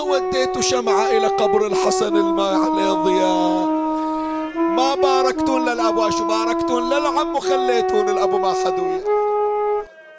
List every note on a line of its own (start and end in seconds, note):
0.00 0.81 F#4
0.81 1.63 G4
1.64 2.05 F#4
2.05 2.46 E4
2.46 4.51 D#4
4.51 4.92 E4
4.92 5.33 F#4
5.33 5.72 D#4
5.72 7.36 E4
7.39 9.00 F#4
9.00 9.82 G#4